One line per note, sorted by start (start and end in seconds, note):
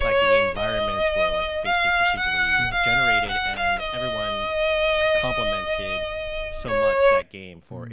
0.00 0.55 C#5
0.56 1.64 D#5
1.64 2.16 F5
2.16 2.71 F#5
2.71 3.26 F5
3.28 3.55 F#5
3.56 3.78 F5
3.78 6.65 D#5
6.67 7.22 C#5